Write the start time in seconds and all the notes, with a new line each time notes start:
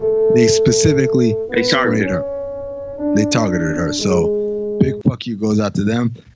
0.00 A3
1.48 B3
2.02 C#4
2.97 D4
3.99 G#3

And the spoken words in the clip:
They specifically they targeted her. They targeted her. So big fuck you goes out to them.